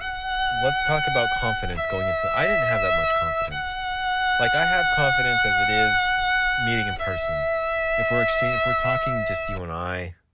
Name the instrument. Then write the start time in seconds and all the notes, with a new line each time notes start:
violin
0.00 F#5
1.76 E5
3.50 F#5
6.98 E5